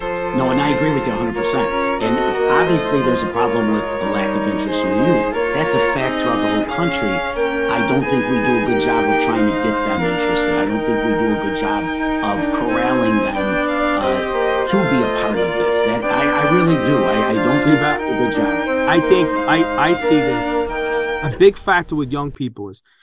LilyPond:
<<
  \new Staff \with { instrumentName = "violin" } { \time 4/4 \tempo 4 = 90 c''2 cis''4 dis''4~ | dis''4 cis''2 c''4 | cis''4 dis''4 f''4 g''4 | gis''4 g''4 f''2 |
g''2. gis''4 | g''8 f''8 dis''4 f''8 dis''8 d''4 | g''4 dis''4 f''4 g''4~ | g''4 f''2 g''4 | }
  \new Staff \with { instrumentName = "flute" } { \time 4/4 a'2 ais'4 a'8 ais'8 | c''4 ais'2 gis'4 | ais'4 gis'2 ais'4 | gis'4 g'4 c''4 ais'4~ |
ais'2. c''4 | d''4 c''2 ais'4 | d''4 c''4. ais'4. | c''2 ais'2 | }
  \new Staff \with { instrumentName = "cello" } { \time 4/4 f'2. fis'4 | f'2 dis'2 | f'4 dis'4 cis'2 | dis'2. d'4 |
dis'1 | d'4 g'4 f'2 | d'4 g'4 f'4 dis'4~ | dis'2 d'4 ais4 | }
  \new Staff \with { instrumentName = "bassoon" } { \time 4/4 f2 ais8 cis'8 c'8 ais8 | a8 f8 ais8 gis8 g4 gis4 | ais4 c'4 cis'4 ais4 | b4 ais4 gis4 ais4 |
dis2 dis'8 d'8 c'4 | b4 c'8 ais8 a4 ais4 | b4 c'4 d'4 dis'8 d'8 | c'8 ais8 gis4 ais4 dis4 | }
>>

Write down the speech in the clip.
No, and I agree with you 100%. And obviously, there's a problem with the lack of interest from the youth. That's a fact throughout the whole country. I don't think we do a good job of trying to get them interested. I don't think we do a good job of corralling them uh, to be a part of this. That I, I really do. I, I don't See, think but- we do a good job. I think I I see this a big factor with young people is